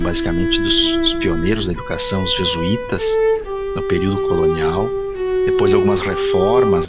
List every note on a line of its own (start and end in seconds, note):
0.00 1.70 E4
1.75 2.98 B4
2.98 3.41 A4
3.44 5.14 G4
5.14 6.00 F#4
6.00 6.85 G4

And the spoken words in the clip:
basicamente dos pioneiros da educação, os jesuítas, no período colonial. Depois algumas reformas,